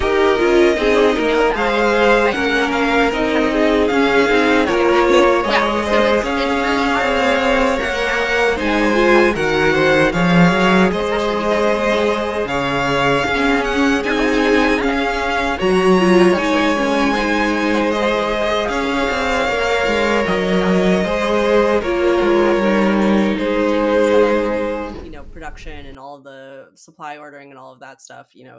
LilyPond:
<<
  \new Staff \with { instrumentName = "violin" } { \time 4/4 \tempo 4 = 77 dis''2 f''4 fis''8 f''8 | dis''4 f''4 cis''4 dis''4 | f''2 fis''4 gis''4 | fis''4 f''4 dis''2 |
f''4. fis''8 gis''4 f''4 | ais''4 gis''2 dis''4 | f''2 dis''2 | cis''2 c''2 | }
  \new Staff \with { instrumentName = "violin" } { \time 4/4 ais'4 gis'8 ais'8 c''4 ais'4~ | ais'8 gis'4. ais'8 cis''4 c''8 | cis''2. c''4 | ais'8 c''8 cis''4 c''2 |
cis''4 gis'2. | cis''2 c''2 | cis''2. c''4 | ais'2 gis'2 | }
  \new Staff \with { instrumentName = "viola" } { \time 4/4 g'8 f'8 dis'4 gis'4 cis'4 | dis'4 cis'8 dis'8 f'4 gis'4~ | gis'2 ais'4 dis'8 f'8 | fis'4 gis'2.~ |
gis'4 cis'4 dis'4 cis'4 | fis'8 f'8 dis'8 cis'8 dis'4 gis'4~ | gis'4 ais'2 gis'4 | f'4 dis'2. | }
  \new Staff \with { instrumentName = "cello" } { \time 4/4 dis'8 cis'8 c'8 ais8 gis4 ais4 | c'4 cis'8 c'8 ais4 gis4 | cis'4 c'4 ais4 gis4 | dis4 f8 fis8 gis2 |
cis4 cis'4 c'4 cis'4 | fis4 gis2. | cis'8 c'8 ais8 gis8 fis4 gis4 | ais8 gis8 g4 gis2 | }
>>